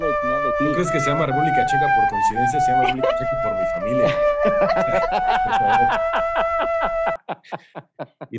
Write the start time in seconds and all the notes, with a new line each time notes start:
0.00 D5
0.83 E5
1.28 F#5
1.68 G5
2.11 A5
2.34 G5
2.51 F#5
2.97 E5
3.80 D5
4.65 E5
5.07 F#5
5.50 G5
5.90 E5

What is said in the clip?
de, no de ti. ¿Tú crees que se llama República Checa por coincidencia? Se llama República Checa por mi familia. y